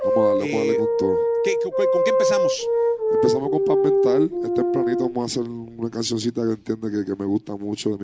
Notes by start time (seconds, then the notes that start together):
0.00 C5
0.45 A#4
1.71 C5
2.58 A#4
2.98 A4
3.43 G4
4.30 F4